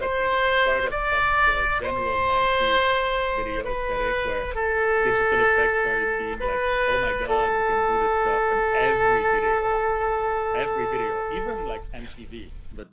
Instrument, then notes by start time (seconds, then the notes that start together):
oboe
0.00 C5
0.90 D5
1.82 C5
3.64 B4
4.55 A4
6.40 B4
7.28 A4